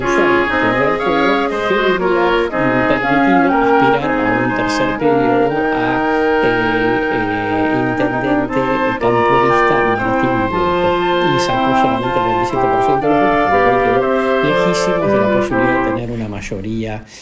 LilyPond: <<
  \new Staff \with { instrumentName = "flute" } { \time 4/4 \tempo 4 = 120 cis''4 dis''4 f''4 dis''4 | cis''4 dis''4 f''4 g''4 | gis''2 f''4 g''4~ | g''1~ |
g''4 a''4 ais''4 g''4~ | g''4 a''2 g''4 | a''4 g''4 f''2 | e''4 d''2 c''4 | }
  \new Staff \with { instrumentName = "oboe" } { \time 4/4 gis'2 cis''4 c''4 | ais'4 gis'2 ais'4 | gis'4 c''4 ais'2~ | ais'1~ |
ais'4 c''4 d''2 | c''1~ | c''2 d''2 | c''2 b'4 g'4 | }
  \new Staff \with { instrumentName = "clarinet" } { \time 4/4 f'4 dis'8 gis'2 fis'8 | f'4 dis'4 cis'2 | dis'2 d'4 dis'4~ | dis'1~ |
dis'2 f'2 | e'4 f'2 c'4 | f'4 g'4 a'4 g'4~ | g'4 a'4 g'8 f'8 e'4 | }
  \new Staff \with { instrumentName = "bassoon" } { \time 4/4 cis'4 c'4 cis'4 gis4 | ais4 c'4 cis'4 ais4 | c'4 gis4 ais4 dis4~ | dis2. dis'4 |
d'16 dis'16 d'8 c'4 ais2 | c'4 f2 e'4 | f'4 e'4 d'4 b4 | c'4 f4 g4 c4 | }
>>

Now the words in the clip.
Ushuaia en Tierra del Fuego, que le hubiera mm, permitido aspirar a un tercer periodo a el eh, intendente eh, camporista Martín Buoto y sacó solamente el 27% de los votos, con lo cual quedó lejísimos de la posibilidad de tener una mayoría,